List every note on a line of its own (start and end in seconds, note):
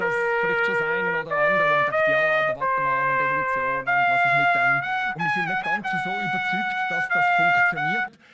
0.00 1.27 A#4
1.29 1.91 D5
1.91 2.55 D#5
2.60 3.86 C5
3.86 4.82 F5
4.82 5.14 F#5
5.18 5.46 G#5
5.46 5.62 F#5
5.63 5.79 G#5
5.83 7.09 F#5
7.09 7.74 F5
7.75 8.07 F#5